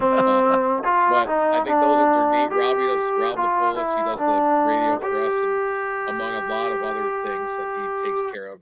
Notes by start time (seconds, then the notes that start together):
0.00 C4
0.84 F4
1.26 D#4
1.67 D4
2.50 G4
3.36 F4
3.75 E4
4.17 D4
5.02 G4